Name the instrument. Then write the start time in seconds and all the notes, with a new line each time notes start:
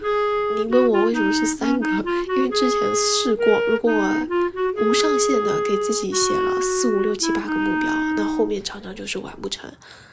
clarinet
0.00 G#4
0.68 F#4
0.90 F4
1.11 D#4
1.58 C#4
1.78 D#4
2.03 F4
2.25 F#4
2.49 G#4
3.36 A#4
3.83 D#4
4.27 F4
4.53 F#4
4.73 G#4
6.08 F#4
7.19 E4
7.43 D#4